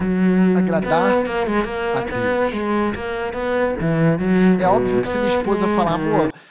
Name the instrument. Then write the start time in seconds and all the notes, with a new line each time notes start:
cello
0.00 F#3
0.85 B3
1.25 A#3
1.46 G#3
1.64 A#3
2.10 B3
2.52 G#3
2.94 A#3
3.33 B3
3.80 E3
4.18 F#3
4.63 B2
5.04 B3
5.45 G#3
5.88 D#3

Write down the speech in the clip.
Agradar a Deus. É óbvio que se minha esposa falar, amor,